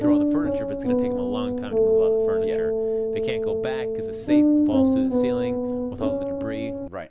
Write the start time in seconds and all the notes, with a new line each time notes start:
0.00 D4
0.44 C#4
0.85 B3
1.70 A3
4.27 D4
4.71 C4
5.10 B3
6.02 C#4